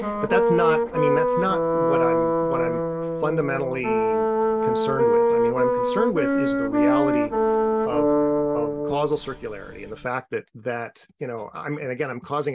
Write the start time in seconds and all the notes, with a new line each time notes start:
0.00 G#3
0.28 A#3
0.92 B3
1.47 E3
3.82 A3
4.96 A#3
5.53 B3
6.14 C#4
6.71 D4
7.30 A3
7.90 D3